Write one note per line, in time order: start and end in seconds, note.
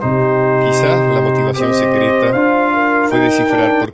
0.00 1.57 C3
0.00 1.53 D#4
0.00 1.55 G4
0.00 1.54 C5
1.53 2.33 C4
1.53 2.30 G4
1.53 2.71 C5
1.59 2.32 D#5
2.32 3.08 D4
2.32 3.11 F4
2.32 3.09 F5
2.73 3.85 A#4
3.08 3.85 D#4
3.08 3.48 D#4
3.08 3.85 G5
3.48 3.85 D4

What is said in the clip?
Quizás la motivación secreta fue descifrar por